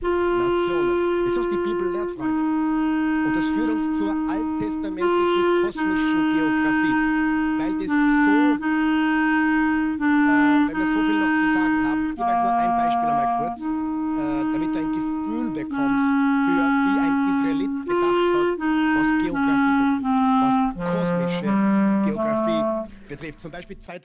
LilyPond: \new Staff \with { instrumentName = "clarinet" } { \time 4/4 \tempo 4 = 84 f'2. dis'4~ | dis'2. f'4 | dis'2. d'4 | dis'2 d'4 dis'4~ |
dis'4 ais2 dis'4~ | dis'2 cis'2~ | cis'4 f'4 dis'4 cis'4 | c'4 f4 g4 a4 | }